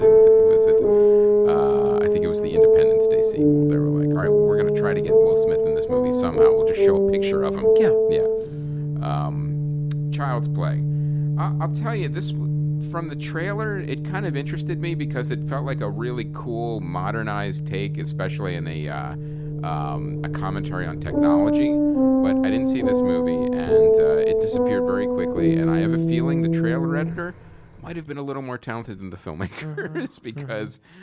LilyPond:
\new Staff \with { instrumentName = "tuba" } { \time 4/4 \tempo 4 = 71 a4 gis2 a4 | d4 gis4 a4 b8 a8 | g4 a4 d2~ | d1~ |
d1~ | d1~ | d4 d'4 c'4 b4 | a4 b4 e2 | }